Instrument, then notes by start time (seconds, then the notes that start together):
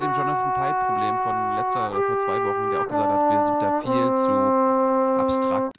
trombone
0.00 F#4
1.92 G4
2.88 D4
3.84 C4